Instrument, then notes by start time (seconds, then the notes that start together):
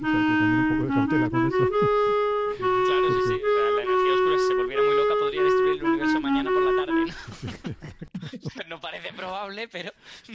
clarinet
0.00 D#4
0.85 C#4
1.06 D#4
1.30 E4
1.49 F#4
1.70 G#4
2.59 F#4
3.39 G#4
3.82 F#4
4.72 G#4
5.32 F#4
5.81 E4
5.98 D#4
6.21 C#4
6.43 F#4
6.85 E4